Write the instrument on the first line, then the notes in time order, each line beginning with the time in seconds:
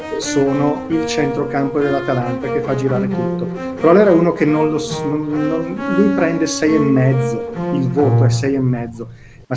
double bass
0.00 D#4
0.24 D4
0.46 C4
0.91 A#3
1.81 F4
2.21 C4
2.41 A#3
2.66 G#3
2.90 G3
3.12 F3
3.55 C4
3.79 A#3
4.02 G#3
4.46 A#3
4.90 D#3
5.36 C4
5.77 C#4
6.67 A3
7.10 A#3
7.55 F3
8.00 A#2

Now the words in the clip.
sono il centrocampo dell'Atalanta che fa girare tutto. Freuler è uno che non lo... Non, non, lui prende sei e mezzo, il voto è sei e mezzo, ma